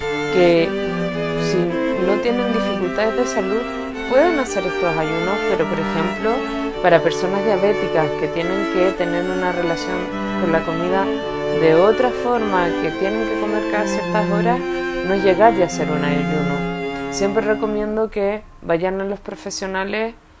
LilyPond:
<<
  \new Staff \with { instrumentName = "violin" } { \time 4/4 \tempo 4 = 107 f''4 d''2 c''4 | d''4 e''2 fis''4 | g''4 f''4 e''2 | d''2. e''4 |
fis''2 e''4. d''8~ | d''2 g''2 | a''2 g''4. f''8~ | f''1 | }
  \new Staff \with { instrumentName = "violin" } { \time 4/4 a'4 g'4 gis'4 e'8 c'8 | g'2. a'4 | g'4 a'4 ais'4 a'4~ | a'1~ |
a'4 b'2 a'4~ | a'2 g'4 c''4~ | c''2. ais'4 | gis'1 | }
  \new Staff \with { instrumentName = "viola" } { \time 4/4 d'8 c'8 b2 c'8 f'8 | b4 c'2. | d'2. cis'4 | fis'2. e'4 |
d'2. cis'4 | fis'2 d'4 e'4~ | e'4 f'2 e'4 | c'4 cis'2. | }
  \new Staff \with { instrumentName = "cello" } { \time 4/4 d4 g8 f8 e4 a4 | g4 c'4 ais4 a4 | ais4 a4 g4 a4 | d2. cis'4 |
d'8 cis'8 b8 a8 g4 a4 | d4 d'8 c'8 b4 a4~ | a8 g8 f4 c'4 c4 | f2 cis2 | }
>>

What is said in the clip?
que si no tienen dificultades de salud, pueden hacer estos ayunos, pero por ejemplo, para personas diabéticas que tienen que tener una relación con la comida de otra forma, que tienen que comer cada ciertas horas, no es llegar y hacer un ayuno. Siempre recomiendo que vayan a los profesionales